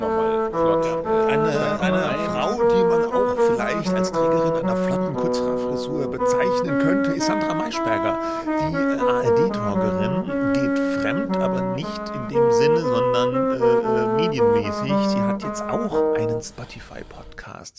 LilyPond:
\new Staff \with { instrumentName = "bassoon" } { \time 4/4 \tempo 4 = 117 a4 e4 a4 gis8 fis8 | gis4 ais4 b8 ais8 gis8 fis8 | e4 fis4 b,2 | b4 cis'4 dis'4 e'4~ |
e'8 dis'8 cis'8 b8 ais8 gis8 fis4 | cis'2 fis4 gis4 | ais4 b4 c'8 ais8 a4 | ais8 gis8 g4 gis4 dis4 | }